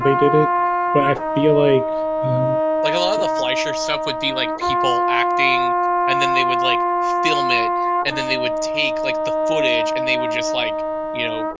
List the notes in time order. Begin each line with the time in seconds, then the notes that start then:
0.00 F4
1.16 D#4
4.60 F4
8.09 D#4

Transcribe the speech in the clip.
they did it. But I feel like um, Like a lot of the Fleischer stuff would be like people acting, and then they would like film it, and then they would take like the footage, and they would just like you know